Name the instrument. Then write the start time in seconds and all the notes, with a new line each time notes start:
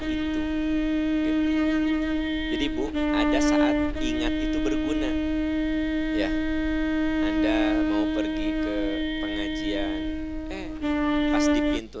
viola
0.00 D#4
2.93 D4
3.94 D#4
10.81 D4